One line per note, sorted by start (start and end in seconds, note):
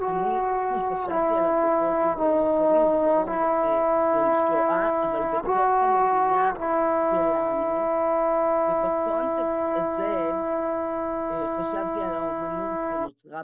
0.00 1.09 F#4
1.09 2.17 E4
2.17 3.26 D#4
3.26 5.44 E4
5.45 6.54 F#4
6.55 13.09 E4